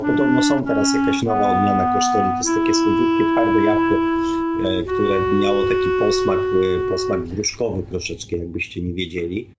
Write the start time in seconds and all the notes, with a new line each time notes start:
0.00 D4
0.62 C#4
1.25 B3
2.43 E4
4.84 F#4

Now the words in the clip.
Podobno są teraz jakaś nowa odmiana koszteli. To jest takie słodziutkie, twarde jabłko, e, które miało taki posmak, e, posmak gruszkowy troszeczkę, jakbyście nie wiedzieli.